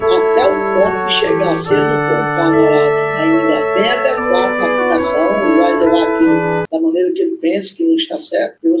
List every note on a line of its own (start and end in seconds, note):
0.00 0.42 A3
0.00 0.82 E4
0.00 1.66 A4
0.00 1.65 C#5
0.42 0.83 G3
0.83 1.26 F#3
0.83 1.24 F#4
1.26 1.67 E3
1.26 1.65 G4
1.65 2.51 D3
1.65 4.56 A4
1.65 3.31 D5
1.65 2.52 F#5
2.51 4.16 A3
2.51 4.16 E5
3.31 4.14 C#5
4.16 4.99 B3
4.16 5.41 B4
4.16 4.97 D5
4.57 4.77 G#4
4.77 4.98 F#4
4.97 5.41 C#4
4.97 6.24 E4
4.97 5.80 C#5
5.41 5.83 D4
5.41 6.24 A4
5.83 6.24 E4
5.83 6.65 B4
6.24 6.65 E3
6.24 6.65 D4
6.24 6.65 G#4